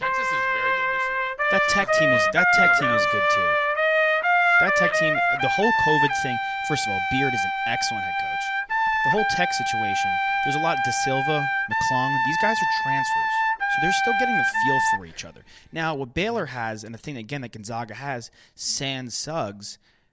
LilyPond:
\new Staff \with { instrumentName = "trumpet" } { \time 4/4 \tempo 4 = 128 c''2. d''4 | dis''4 f''4 d''2 | dis''4 f''4 d''8 dis''8 f''8 g''8 | a''4 g''2.~ |
g''2~ g''8 a''4 g''8~ | g''1~ | g''4 a''2.~ | a''4 g''2 a''4 | }